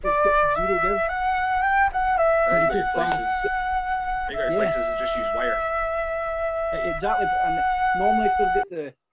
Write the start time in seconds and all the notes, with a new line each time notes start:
0.03 D5
0.55 E5
1.08 F#5
1.62 G5
1.92 F#5
2.17 E5
2.69 F#5
4.32 E5
7.01 F#5